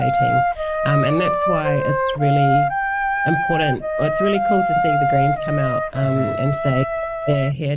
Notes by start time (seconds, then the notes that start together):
0.00 F5
0.55 D#5
1.08 D5
1.63 C5
2.18 F5
2.69 G5
3.80 D#5
4.34 F5
5.35 D#5
5.93 E5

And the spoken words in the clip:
18. Um, and that's why it's really important. It's really cool to see the Greens come out um, mm-hmm. and say they're here